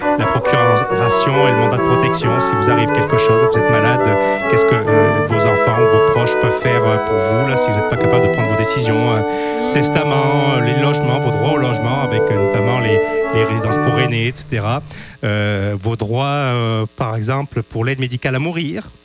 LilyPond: <<
  \new Staff \with { instrumentName = "trumpet" } { \time 4/4 \tempo 4 = 136 b'8 cis''8 d''4 cis''4 b'4 | cis''4 a'4. b'8 cis''4 | d''4 e''2 d''4 | e''4 cis''4 b'4 e''8 fis''8~ |
fis''2 e''2 | fis''1~ | fis''1 | e''2~ e''8. d''4~ d''16 | }
  \new Staff \with { instrumentName = "horn" } { \time 4/4 fis'8 ais'8 b'4 ais'4 b'8 a'8 | g'4 fis'4. gis'8 a'4~ | a'4 b'4 a'2 | b'4 a'4 fis'4 b'4 |
cis''4 b'8 a'8 g'4 a'4~ | a'1~ | a'2. b'4~ | b'4 a'2. | }
  \new Staff \with { instrumentName = "trombone" } { \time 4/4 d'8 e'8 fis'4. e'8 d'4 | e'4 cis'4 d'4 e'4 | d'2 cis'4 a4 | e'2 dis'4 e'4~ |
e'4 dis'4 b4 e'4 | d'1~ | d'1~ | d'2 cis'4 fis'4 | }
  \new Staff \with { instrumentName = "tuba" } { \time 4/4 d'8 cis'8 b4 fis4 g4 | e4 fis4 d4 a4 | fis4 g4 a4 d4 | gis4 a2 gis4 |
a4 b4 e4 cis'4 | d'2 d2~ | d2 d'8 cis'8 b8 a8 | g4 a2 d4 | }
>>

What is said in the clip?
la procuration et le mandat de protection. Si vous arrive quelque chose, vous êtes malade, qu'est-ce que euh, vos enfants ou vos proches peuvent faire pour vous là, si vous n'êtes pas capable de prendre vos décisions. euh, Mm. Testament, les logements, vos droits au logement, avec notamment les, les résidences pour aînés, etc. Vos droits, par exemple, pour l'aide médicale à mourir.